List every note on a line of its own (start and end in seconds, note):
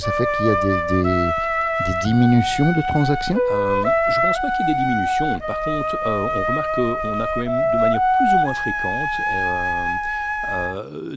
0.01 1.03 D5
1.03 2.04 E5
2.04 3.32 F#5
3.34 3.84 B4
3.84 4.34 E5
4.34 5.37 F#5
5.39 7.45 D#5
7.45 7.93 E5
7.93 8.44 F#5
8.44 10.75 G#5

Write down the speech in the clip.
ça fait qu'il y a des, des, des diminutions de transactions? Euh, je ne pense pas qu'il y ait des diminutions. Par contre, euh, on remarque qu'on a quand même de manière plus ou moins fréquente euh,